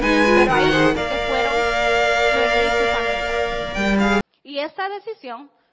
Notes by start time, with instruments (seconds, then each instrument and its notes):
0.00 cello G#3, viola D#4, violin B4 G#5
0.25 viola F4
0.47 cello D#3, viola F#4, violin A#4 F#5
0.70 viola G#4, violin C5
0.95 cello A#3, viola A#4, violin D5 F5
3.73 cello G3, violin G5
3.99 viola G#4, violin F5